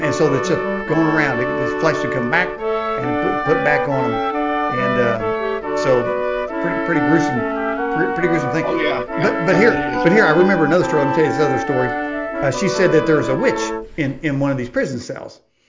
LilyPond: <<
  \new Staff \with { instrumentName = "flute" } { \time 4/4 \tempo 4 = 139 d''2 cis''4 d''4~ | d''2 e''4 fis''4 | g''4 a''8 g''8 fis''4 e''4~ | e''4 d''2 e''4 |
fis''4 e''4 fis''4 d''4~ | d''4 e''4 fis''2 | g''4 a''4 g''4 fis''4 | e''4 d''2 cis''4 | }
  \new Staff \with { instrumentName = "oboe" } { \time 4/4 a'1~ | a'2 cis''4 d''4~ | d''4 e''4 d''2 | cis''4 a'4 b'4 a'4~ |
a'4. g'8 fis'2 | b'4 a'2 b'4~ | b'4 g'4 a'2~ | a'4 b'2 a'4 | }
  \new Staff \with { instrumentName = "clarinet" } { \time 4/4 fis'2 e'4 fis'4~ | fis'2 a'2 | b'4 a'2 b'4 | a'8 g'8 fis'2 e'4 |
d'4 cis'2 b4 | fis'4 e'4 d'2~ | d'4 e'2 d'4~ | d'8 e'8 fis'4 e'2 | }
  \new Staff \with { instrumentName = "bassoon" } { \time 4/4 d8 e8 fis8 g8 a4 d4~ | d2 a4 d'4 | cis'8 b8 cis'4 d'4 g4 | a4 d4 b4 cis'4 |
d'4 a4 ais4 b4~ | b4 cis'4 d'4 b4 | g4 c'4 cis'4 d'4~ | d'8 cis'8 b8 a8 gis4 a4 | }
>>